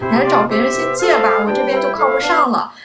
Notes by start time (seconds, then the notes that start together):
0.00 C3 E4 G4 C5
0.23 F4 D5
0.48 C4 G4 C5 E5
0.78 B3
0.98 A3 A4 F5
1.46 G3 D4 B4 G5
1.75 E4
1.96 A3 C5 F5
2.21 B3 D4 D5